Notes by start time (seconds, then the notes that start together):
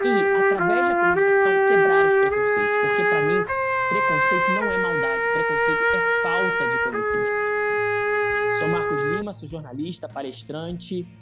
0.00 G4
0.59 F4
1.16 G4
2.30 G#4
3.48 C5
4.60 A#4
6.93 G#4